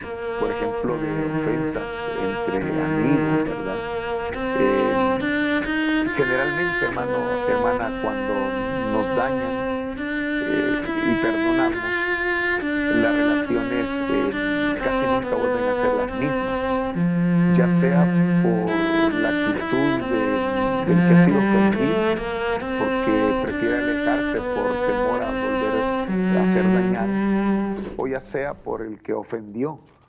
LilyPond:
\new Staff \with { instrumentName = "cello" } { \time 4/4 \tempo 4 = 69 ais4 dis4 ais4 dis4 | ais4 c'4 d'8 dis'8 f'4 | b4 c'2~ c'8 d'8~ | d'8 e'4 f'4 d'4 cis'8~ |
cis'8 d'8 c'8 b4 c'4 f8~ | f4. e'8 d'8 e'8 c'4 | f8 g8 a8 ais8 c'4 d'4 | b4 c'4 fis4 g4 | }